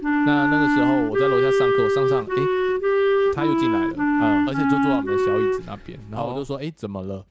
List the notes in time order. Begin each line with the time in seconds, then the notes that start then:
0.00 D4
1.11 G4
2.26 F#4
2.79 G4
3.36 E4
3.95 D4
4.49 C#4
5.03 F#4